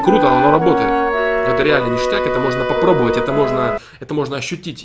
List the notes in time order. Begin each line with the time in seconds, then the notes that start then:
0.00 D4 G5
0.06 B3 B4
0.56 A#3 C#4 C#5 F#5
1.11 F#4 E5
1.66 B3 B4 D#5
2.73 A#3
3.27 G#3 G#4 E5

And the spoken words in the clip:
круто, оно работает. Это реально ништяк, это можно попробовать, это можно, это можно ощутить.